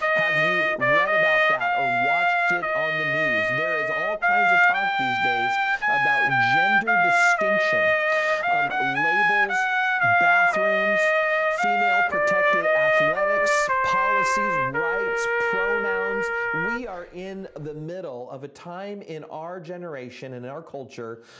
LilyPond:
\new Staff \with { instrumentName = "trumpet" } { \time 4/4 \tempo 4 = 114 dis''4. d''8 dis''4 f''4~ | f''4 dis''2. | f''4 g''2 gis''4 | g''4 f''4 dis''2 |
f''8 fis''8 gis''4 fis''4 f''4 | dis''2 f''4 d''4 | dis''4 d''4 c''2 | ais'1 | }